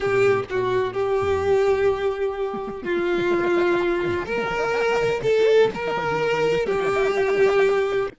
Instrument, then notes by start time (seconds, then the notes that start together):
violin
0.00 G4
0.50 F#4
0.93 G4
2.83 F4
4.25 A#4
5.23 A4
5.74 A#4
6.65 G4